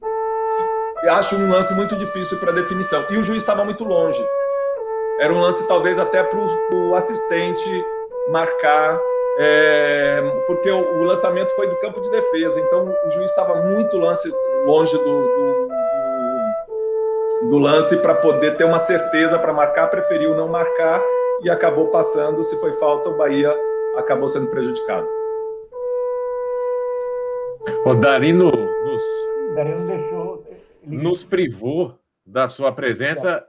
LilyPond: \new Staff \with { instrumentName = "horn" } { \time 4/4 \tempo 4 = 63 a'4 e''4 d''2 | cis''4 a'2.~ | a'8 b'2 c''4.~ | c''8 b'8 c''8 d''4. c''8 b'8~ |
b'8 e''4 a'4 d''4 e''8~ | e''8 d''4 b'4 a'4.~ | a'2. b'4~ | b'4 a'2. | }